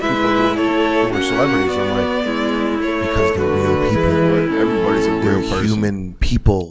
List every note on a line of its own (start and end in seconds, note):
0.00 0.57 G#3
0.00 1.09 E4
0.00 0.56 B4
0.00 0.56 E5
0.56 1.13 A3
0.56 1.10 A4
0.56 1.12 C#5
1.09 1.68 A#3
1.09 1.65 C#4
1.09 2.22 F#4
1.09 1.68 F#5
1.66 2.78 B3
1.66 2.23 B3
1.66 2.80 D5
2.23 2.79 G#3
2.23 3.36 E4
2.79 3.35 A3
2.79 3.93 A3
2.79 3.37 C#5
3.36 3.92 D3
3.36 3.92 F#4
3.36 4.49 B4
3.92 4.48 E3
3.92 4.46 G#3
3.92 5.60 E4
4.46 5.61 A2
4.46 5.59 C#4
4.46 5.62 A4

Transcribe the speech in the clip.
people who who are celebrities?" I'm like, because they're real people. Right. Everybody's a real They're person. human people.